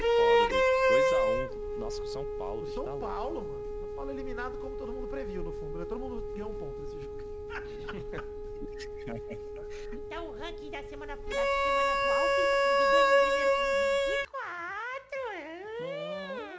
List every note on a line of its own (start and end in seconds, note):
0.00 0.49 A#4
0.51 1.48 C5
1.48 11.31 G#4
11.31 14.25 C#5